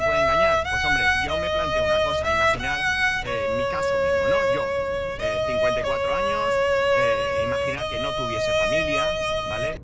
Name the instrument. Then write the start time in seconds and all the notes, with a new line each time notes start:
violin
0.00 E5
0.64 F#5
1.28 D#5
2.23 E5
2.59 F#5
3.25 C#5
5.19 D#5
5.83 C#5
7.77 D#5